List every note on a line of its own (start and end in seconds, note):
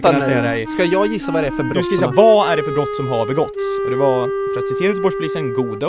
0.00 0.58 C#4
0.61 1.18 D#4
1.18 1.45 C#4
1.45 1.74 D#4
1.77 2.06 F4
2.07 2.36 F#4
2.36 3.53 G#4
3.53 5.83 G4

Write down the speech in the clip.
kunna nu. säga där i. Ska jag gissa vad det är för Du brott ska som säga, har- vad är det för brott som har begåtts? Och det var, för att citera Göteborgspolisen, goda